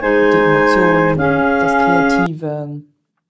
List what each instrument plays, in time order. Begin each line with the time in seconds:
0.00 tuba G#3, clarinet D#4 G#5, flute C5
1.15 tuba C#4, clarinet C#4 F5, flute G#4